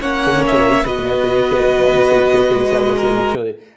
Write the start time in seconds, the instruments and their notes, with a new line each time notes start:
0.00 cello A#3, viola C#4, violin C#5 F#5
0.46 violin E5
0.83 cello B3, viola F#4, violin B4 D#5
2.53 cello G#3
2.96 violin A#4